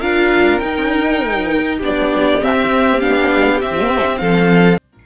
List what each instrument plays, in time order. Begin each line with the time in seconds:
0.00 cello D4, viola F4, violin A#4 F5
0.58 viola D#4, cello D#4, violin G5
1.77 cello B3, viola D4, violin G4
1.84 violin D5
2.40 viola C4, cello C4, violin E5
3.00 cello B3, viola D4, violin F5
3.61 cello C4, viola C4, violin E5
4.17 cello F3, violin A4 F5